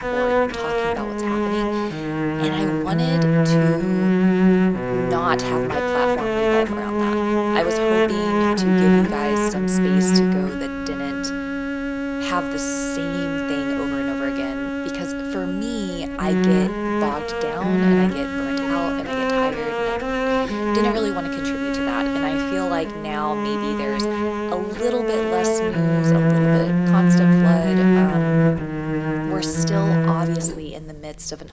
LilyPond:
\new Staff \with { instrumentName = "cello" } { \time 4/4 \tempo 4 = 63 b8 ais8 gis4 dis4 e4 | fis4 b,4 b8 a8 gis4 | a8 gis8 fis8 gis8 fis4 cis'4~ | cis'1~ |
cis'4 fis8 gis8 ais8 fis8 cis'4 | c'8 ais8 c'8 gis8 cis'2 | gis2 a4 e4 | f4 fis8 e8 dis4 e4 | }